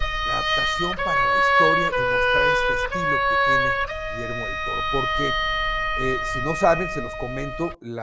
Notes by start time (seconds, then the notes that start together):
0.00 D#5
0.97 C#5
1.91 B4
2.90 C#5
3.88 D#5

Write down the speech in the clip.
la adaptación para la historia y mostrar este estilo que tiene Guillermo del Toro, porque eh, si no saben, se los comento,